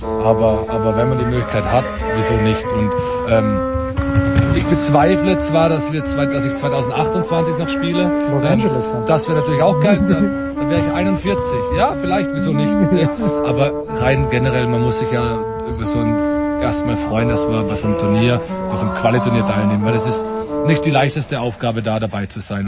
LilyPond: \new Staff \with { instrumentName = "bassoon" } { \time 4/4 \tempo 4 = 91 a,4 a4 gis4 a4 | b4 c'4 cis'4 d'4~ | d'4 cis'4 b8 a8 b8 cis'8 | d'4 a4 b4 cis'4 |
d'4 b4 cis'4 d'4 | d4 a2. | d'2 d4 e4 | fis4 g4 a4 d4 | }